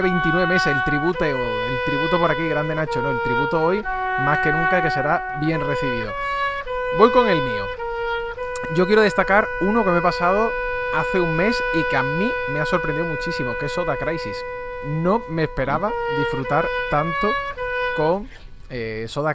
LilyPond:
\new Staff \with { instrumentName = "oboe" } { \time 4/4 \tempo 4 = 106 fis'2 b'2~ | b'4 ais'4.~ ais'16 fis'4~ fis'16~ | fis'4.~ fis'16 b'4 cis''4 b'16~ | b'4.~ b'16 ais'4 b'4~ b'16~ |
b'1~ | b'1~ | b'1 | ais'4 b'4 cis''4 b'4 | }